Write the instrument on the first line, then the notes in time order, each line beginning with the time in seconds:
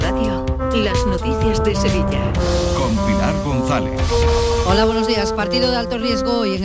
bassoon
0.00 C3
0.57 C4
0.87 B3
1.20 A3
1.72 G3
2.35 F3
2.94 G3
3.47 C3
4.08 A#3
4.66 A3
5.38 F3
5.99 C4